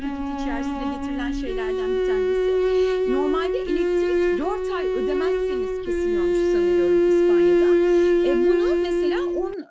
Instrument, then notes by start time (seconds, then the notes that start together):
viola
0.00 C#4
1.47 F#4
3.66 F4
4.42 F#4
5.84 F4